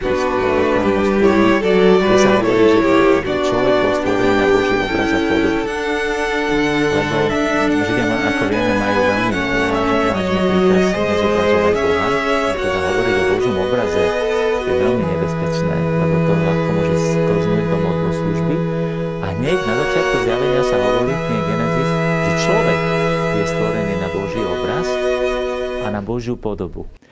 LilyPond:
<<
  \new Staff \with { instrumentName = "violin" } { \time 4/4 \tempo 4 = 74 b'4. cis''8 d''4 cis''4 | d''4 g''2 fis''4~ | fis''4 e''8 fis''4 gis''4 fis''8 | e''8 dis''2 e''4 fis''8~ |
fis''8 dis''2 e''4.~ | e''1 | fis''4 dis''4 e''2~ | e''2 dis''2 | }
  \new Staff \with { instrumentName = "violin" } { \time 4/4 fis'4 g'4 a'8 b'8 a'8 g'8 | fis'4 g'4 a'2~ | a'2~ a'8 b'4 cis''8~ | cis''4. c''4 cis''4.~ |
cis''8 b'2.~ b'8~ | b'1 | cis''4 b'2.~ | b'1 | }
  \new Staff \with { instrumentName = "viola" } { \time 4/4 d'4. e'8 fis'4 e'4 | d'2 e'4 d'4~ | d'2.~ d'8 cis'8~ | cis'8 fis'4 gis'2 fis'8~ |
fis'4 gis'8 a'8 fis'8 gis'4.~ | gis'1 | fis'2 gis'2~ | gis'2 fis'2 | }
  \new Staff \with { instrumentName = "cello" } { \time 4/4 b8 a8 g4 fis8 g8 a8 ais8 | b2 cis'4 d'4 | d4 d'4 cis'8 b8. e'16 a8~ | a8 fis4 gis4 cis'4 ais8~ |
ais8 b2 e4.~ | e1 | ais4 b4 e2~ | e2 b2 | }
>>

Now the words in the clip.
pri e, rozprávaní o stvorení, kde sa hovorí, že človek bol stvorený na Boží obraz a podobu. Lebo Židia, ako vieme, majú veľmi vážny príkaz nezobrazovať Boha a teda hovoriť o Božom obraze je veľmi nebezpečné, lebo to ľahko môže sklznúť do modloslúžby. A hneď na začiatku zjavenia sa hovorí v knihe Genesis, že človek je stvorený na Boží obraz a na Božiu podobu.